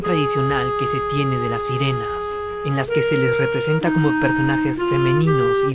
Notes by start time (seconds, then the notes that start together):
0.02 G#4
2.88 A#4
3.81 D#4
4.76 F4
5.24 G4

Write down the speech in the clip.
tradicional que se tiene de las sirenas, en las que se les representa como personajes femeninos y